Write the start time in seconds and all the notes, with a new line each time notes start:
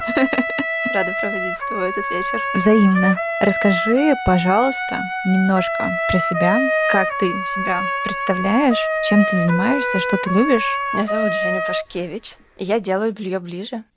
0.00 E5
1.59 C#5
2.94 D5
3.15 E5
3.96 F#5
5.55 E5
6.33 D#5
7.09 C#5
8.69 D#5
9.48 B4
10.25 C#5
11.06 D#5